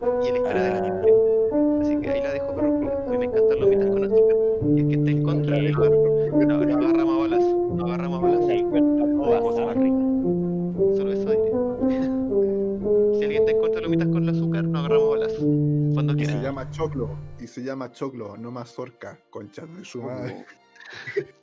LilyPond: \new Staff \with { instrumentName = "tuba" } { \time 4/4 \tempo 4 = 117 b4 fis4 a4 d'4 | cis'4 d'8 cis'8 b8 a8 g4 | a4 d2~ d16 a8.~ | a16 d'4 e'4 f'8. f4 |
f'4 d'4 ais4 c'4 | f4 g4 a8 b8 c'4 | g4 gis4 a4 e4~ | e4 a4 d2 | }